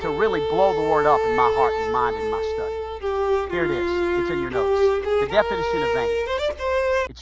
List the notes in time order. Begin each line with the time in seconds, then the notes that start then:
0.00 A4
3.00 G4
3.50 F4
4.52 G4
5.04 G#4
5.29 A#4
6.26 C5
6.38 D5
6.58 C5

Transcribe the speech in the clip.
to really blow the word up in my heart and mind in my study. Here it is. It's in your notes. The definition of vain. It's